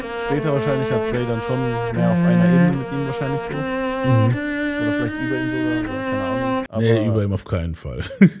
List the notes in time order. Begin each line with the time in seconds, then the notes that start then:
0.00 A#3
0.36 A3
1.16 A#3
1.95 F3
2.73 A#3
3.52 C4
4.32 D4
5.08 D#4
5.86 C4